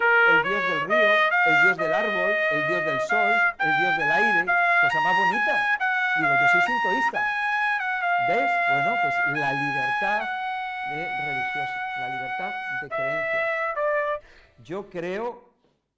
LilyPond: \new Staff \with { instrumentName = "trumpet" } { \time 4/4 \tempo 4 = 135 ais'4 cis''4 dis''4 f''4 | dis''2. f''4 | g''4 gis''4 f''4 ais''4 | gis''4 fis''4 f''4 ais''4 |
gis''4. fis''8 f''2~ | f''4 gis''2 fis''4~ | fis''1~ | fis''4 e''2 d''4 | }